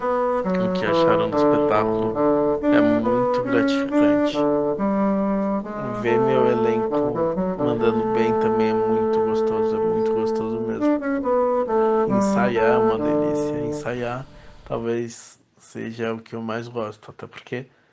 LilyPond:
\new Staff \with { instrumentName = "bassoon" } { \time 4/4 \tempo 4 = 139 b4 fis4 e4 d4 | a,4 d4 d'4 b4 | cis'4 d'4 d4 g4~ | g4 gis4 a2 |
d8 e8 fis8 d8 a2~ | a1~ | a4 d'8 cis'8 b4 a4 | g4 a4 d2 | }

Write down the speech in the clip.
o que acharam do espetáculo é muito gratificante. Ver meu elenco mandando bem também é muito gostoso, é muito gostoso mesmo. Ensaiar é uma delícia. Ensaiar talvez seja o que eu mais gosto, até porque